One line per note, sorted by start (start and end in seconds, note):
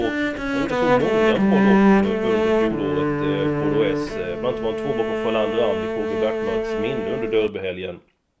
0.01 0.35 D4
0.37 0.69 C#4
0.69 1.00 B3
1.00 1.35 A3
1.37 2.03 G3
2.03 2.71 A3
2.71 4.07 D3
4.09 7.48 A3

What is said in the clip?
Och Han gjorde så många bra lopp eh, under fjolåret. Eh, Bordeaux S. Eh, bland annat var han två bakom Falander Am i KG Bertmarks minne under derbyhelgen.